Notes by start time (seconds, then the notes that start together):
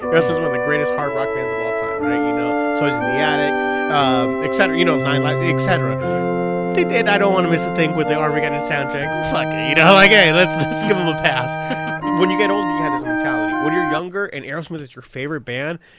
0.00 B3 F#4 B4 D5
0.98 C#4 E4 A4 E5
1.97 D4 F5
2.99 B3 G4 G5
3.99 C4 E5
4.98 C3
6.00 F3 A4 F5
8.01 A#3 D4 A#4
9.00 D#3 D#4 G5
12.00 D4 F4 A#5
13.01 D#4 G5
13.51 F4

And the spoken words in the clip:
Aerosmith's one of the greatest hard rock bands of all time right? You know toys in the attic um etc you know nine lives etc they did. I don't want to miss a thing with the Armageddon soundtrack. Fuck it, you know. Like, hey, let's let's give them a pass. when you get older, you have this mentality. When you're younger and Aerosmith is your favorite band,